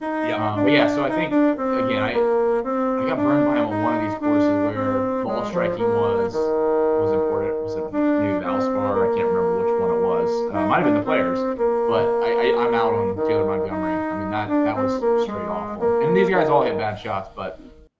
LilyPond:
\new Staff \with { instrumentName = "bassoon" } { \time 4/4 \tempo 4 = 114 dis'4 d'4 dis'8 d'8 c'4 | ais4 c'4 d'4 dis'4 | d'4 c'4 gis8 f8 ais4 | dis2. d'4 |
c'4 ais2. | dis'8 d'8 c'4 ais2~ | ais4 dis4 dis'4. d'8 | c'8 ais8 gis4 ais4 dis4 | }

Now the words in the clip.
Yeah. Uh, but yeah, so I think again, I I got burned by him on one of these courses where ball striking was was important. Was it maybe Valspar? I can't remember which one it was. Uh, might have been the players, but I, I am out on Taylor Montgomery. I mean that that was straight awful. And these guys all hit bad shots, but